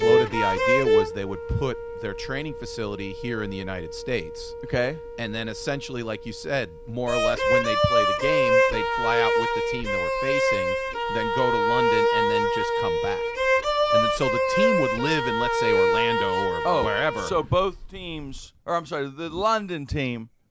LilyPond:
\new Staff \with { instrumentName = "violin" } { \time 4/4 \tempo 4 = 110 a'8 ais'8 c''8 a'8 ais'2~ | ais'1~ | ais'1~ | ais'4 dis''8 c''8 d''4 c''4 |
ais'2 c''2 | ais'1~ | ais'8 c''8 d''4 c''4. ais'8~ | ais'1 | }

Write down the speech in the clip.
floated the idea was they would put their training facility here in the United States. Okay. And then essentially, like you said, more or less when they'd play the game, they'd fly out with the team they were facing, then go to London and then just come back. And then so the team would live in let's say Orlando or Oh, wherever. So both teams, or I'm sorry, the London team.